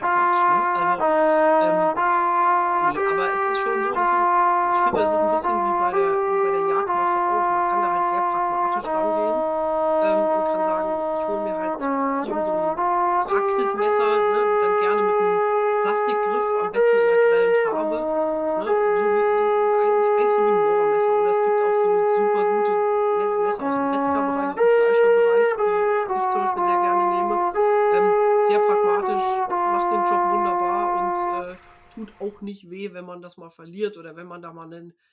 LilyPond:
\new Staff \with { instrumentName = "trombone" } { \time 4/4 \tempo 4 = 61 f'4 dis'4 f'4 g'4 | f'4 dis'8 f'8 g'4 f'4~ | f'4 dis'2. | cis'8 dis'8 f'8 g'8 gis'2~ |
gis'4 ais'4 dis'4 gis'4~ | gis'1 | cis'4 ais'4 gis'8 fis'8 f'4 | gis'4. fis'8 f'2 | }